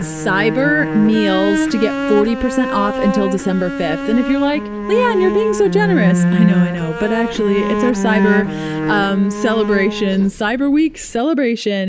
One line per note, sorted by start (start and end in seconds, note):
0.00 1.12 D#3
1.12 1.69 D#4
1.70 2.25 C#4
2.25 3.39 C4
3.40 4.53 C#4
4.53 5.64 G#3
5.64 6.77 F3
6.77 7.34 A#3
7.37 7.93 G#3
7.93 8.44 G3
8.44 9.01 D#3
9.06 10.19 G#3